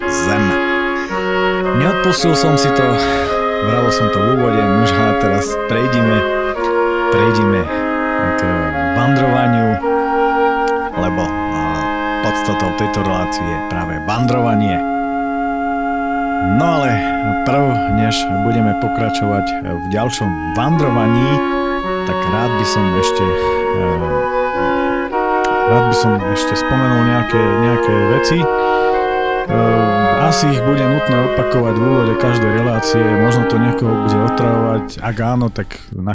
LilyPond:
<<
  \new Staff \with { instrumentName = "flute" } { \time 4/4 \tempo 4 = 55 cis''4. dis''8 f''4 dis''4 | f''4 dis''4 cis''4 dis''4 | f''4 g''4 gis''2~ | gis''4 f''2.~ |
f''2 gis''2 | ais''2 gis''4 fis''4 | gis''2 fis''4 f''4 | dis''4 cis''4 ais'4 gis'4 | }
  \new Staff \with { instrumentName = "oboe" } { \time 4/4 gis'4 ais'8 c''8 cis''4 dis''4 | cis''4 c''4 ais'4 gis'4~ | gis'4 ais'4 c''2~ | c''4 gis'2.~ |
gis'2. cis''4~ | cis''2 b'4 ais'4 | dis''4. c''8 ais'8 c''8 cis''4 | c''4 ais'8 gis'8 g'4 dis'4 | }
  \new Staff \with { instrumentName = "clarinet" } { \time 4/4 f'4 fis'4 gis'2~ | gis'4. fis'8 f'4 dis'4 | cis'2 dis'2~ | dis'4 cis'2.~ |
cis'2~ cis'8 dis'8 f'4 | fis'2~ fis'8 f'8 fis'4 | dis'4 f'4 fis'4 gis'4~ | gis'8 fis'8 f'4 dis'8 cis'8 c'4 | }
  \new Staff \with { instrumentName = "bassoon" } { \time 4/4 cis'4 fis4 cis'4 c'4 | cis'4 gis4 ais4 c'4 | cis'4 ais4 gis2~ | gis4 cis2.~ |
cis2. cis'4 | fis8 gis8 ais4 b8 cis'8 dis'8 ais8 | b8 gis8 ais4 dis4 f8 fis8 | gis4 cis4 dis4 gis,4 | }
>>